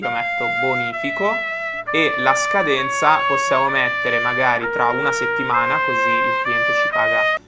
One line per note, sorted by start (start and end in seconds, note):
0.02 0.92 F5
0.92 1.85 E5
1.86 2.76 D5
2.76 3.68 C#5
3.68 4.60 D5
4.62 5.52 A#4
5.52 6.44 C5
6.44 6.91 D5
6.92 7.37 D#5